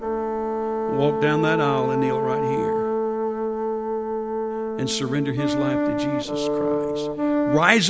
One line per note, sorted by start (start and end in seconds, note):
0.00 5.34 A3
5.34 6.24 D4
6.25 7.15 D3
7.16 7.60 D4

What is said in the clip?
walk down that aisle and kneel right here and surrender his life to Jesus Christ, rise